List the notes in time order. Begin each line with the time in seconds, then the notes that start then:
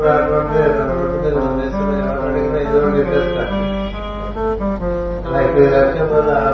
0.02 C4
0.46 A3
0.87 F3
1.32 C3
1.71 G3
2.15 C3
2.63 A3
2.81 G3
3.03 F3
3.48 G3
3.92 G#3
4.34 A3
4.59 G3
4.79 F3
5.23 E3
6.09 A3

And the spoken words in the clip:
రావడం అంటే మీద మన దేశంలో ఎవరిని అడిగినా ఏదో ఒకటి చెప్పేస్తారు. అలా ఇక్కడ వచ్చేపోతే ఆ